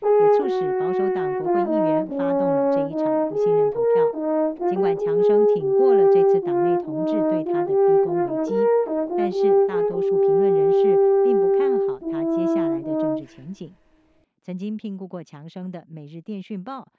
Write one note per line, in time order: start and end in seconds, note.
0.02 0.42 G#4
0.42 1.44 F#4
1.44 1.65 F4
1.65 2.06 D#4
2.08 2.90 C#4
2.90 3.31 D#4
3.31 3.72 G#4
3.74 4.13 A#4
4.13 4.54 D#4
4.59 4.75 F4
4.75 4.96 G4
4.97 5.59 G#4
5.59 6.41 G4
6.41 6.83 F4
6.83 7.45 D#4
7.45 7.66 F4
7.66 8.07 G4
8.07 8.27 F4
8.27 8.47 D#4
8.47 8.86 A#4
8.86 9.07 D#4
9.09 9.30 F4
9.30 9.70 G4
9.70 9.90 G#4
9.92 11.99 G4
12.01 12.82 E4
12.82 13.23 D#4